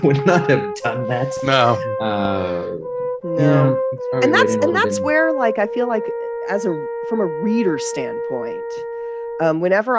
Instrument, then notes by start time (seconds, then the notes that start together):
horn
0.00 G#4
0.80 C5
2.80 B4
3.21 C5
3.96 B4
4.80 C5
5.59 A#4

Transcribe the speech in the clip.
would not have done that. No. Uh, no. Yeah, and that's and that's bit. where like I feel like as a from a reader standpoint, um, whenever